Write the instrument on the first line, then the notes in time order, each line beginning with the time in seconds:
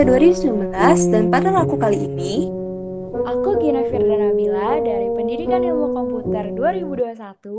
tuba
0.01 F#3
0.78 F3
1.57 C#3
2.34 F#3
3.13 B3
3.53 A#3
3.92 G#3
4.66 A#3
5.45 B3
6.25 F#3